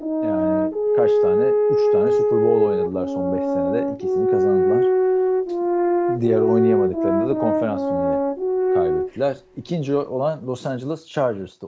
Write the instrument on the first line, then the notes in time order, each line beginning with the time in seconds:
horn
0.00 D#4
0.72 G#4
2.91 C#4
4.00 F#4
5.45 F4
6.23 F#4
6.92 E4
7.28 D#4
7.64 C#4
8.36 F#4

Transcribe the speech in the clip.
Yani kaç tane? 3 tane Super Bowl oynadılar son 5 senede. İkisini kazandılar. Diğer oynayamadıklarında da konferans finali kaybettiler. İkinci olan Los Angeles Chargers'tı.